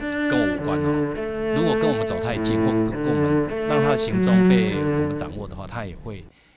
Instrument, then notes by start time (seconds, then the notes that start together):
cello
0.00 D4
0.58 D3
1.15 A3
2.33 A2
2.93 D3
3.49 A3
4.12 F#3
4.70 D3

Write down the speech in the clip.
跟我无关哦。如果跟我们走太近，或跟跟我们让他的行踪被我们掌握的话，他也会